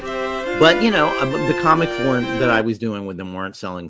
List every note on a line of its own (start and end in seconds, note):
0.00 0.43 C4
0.00 0.44 G4
0.00 0.63 C5
0.00 0.46 E5
0.43 0.87 D4
0.43 0.88 F4
0.43 0.89 F5
0.63 0.85 B4
0.87 1.31 E4
0.87 1.31 G4
0.87 1.75 C5
0.87 1.30 G5
1.30 2.18 F4
1.30 1.77 F4
1.30 1.73 A5
1.75 2.21 A#3
1.75 2.18 D5
1.75 2.62 G5
2.19 2.62 C4
2.19 2.62 E4
2.19 2.43 C5
2.43 2.62 A#4